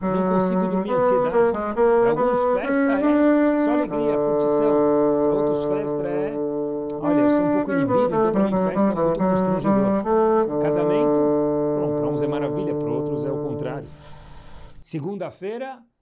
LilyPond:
\new Staff \with { instrumentName = "bassoon" } { \time 4/4 \tempo 4 = 139 fis2 b4 ais8 gis8 | ais4 b4 cis'4 d'4~ | d'4 d2.~ | d1~ |
d16 d'4. cis'8 b8 a8 g8 fis16~ | fis16 g8 e8 fis4 g4 a8.~ | a16 d2.~ d8.~ | d1 | }